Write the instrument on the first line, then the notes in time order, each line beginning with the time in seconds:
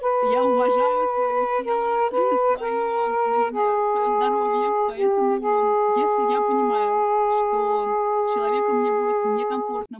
saxophone
0.00 B4
1.64 A#4
2.10 B4
2.60 A#4
3.51 G#4
4.94 G4
5.39 G#4